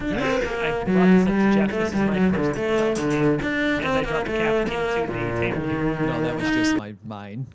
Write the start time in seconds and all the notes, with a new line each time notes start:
0.00 D4
0.19 C4
0.44 A#3
0.86 F#3
1.26 G3
1.71 A3
1.93 G3
2.12 F#3
2.35 D3
2.55 A3
2.97 D3
3.42 D4
3.83 C4
4.04 A#3
4.26 A3
4.67 A#3
5.08 A#2
5.54 D#3
6.39 D#4